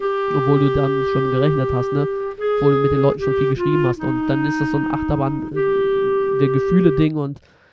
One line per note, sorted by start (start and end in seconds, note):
0.00 2.37 G4
2.37 3.16 G#4
3.18 3.55 G4
3.55 3.95 F4
3.95 5.53 D#4
5.53 7.09 G4